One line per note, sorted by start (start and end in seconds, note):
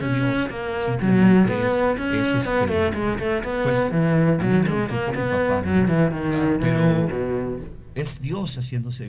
0.00 0.49 C#4
0.49 0.98 A#3
1.01 1.48 F#3
1.48 1.96 B3
1.97 2.45 C#4
2.45 2.67 B3
2.67 2.92 A3
2.94 3.18 G#3
3.18 3.43 A3
3.43 3.91 B3
3.91 4.39 E3
4.41 4.65 F#3
4.66 4.89 G#3
4.89 5.13 A#3
5.14 5.63 B3
5.64 5.88 F#3
5.88 6.11 E3
6.11 6.59 D#3
6.59 7.08 E3
7.11 7.60 B2